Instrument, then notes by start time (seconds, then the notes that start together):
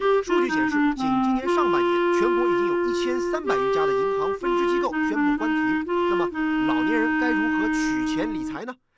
clarinet
0.00 G4
0.26 F4
0.47 D#4
0.70 D4
0.96 C4
1.42 F4
3.44 G4
4.40 F4
4.89 D#4
5.13 D4
5.37 D#4
5.85 F4
6.31 D#4